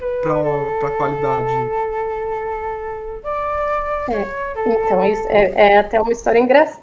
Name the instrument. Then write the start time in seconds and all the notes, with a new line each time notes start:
flute
0.00 B4
0.43 A4
3.23 D5
4.12 C#5
4.55 A4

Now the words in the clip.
para a qualidade? É, Então, isso é, é até uma história engraçada.